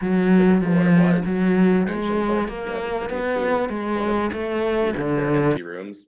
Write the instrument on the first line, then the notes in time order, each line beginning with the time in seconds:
cello
0.01 F#3
0.61 F3
1.25 F#3
1.87 G#3
2.47 A#3
3.09 B3
3.69 G#3
4.32 A3
4.96 D3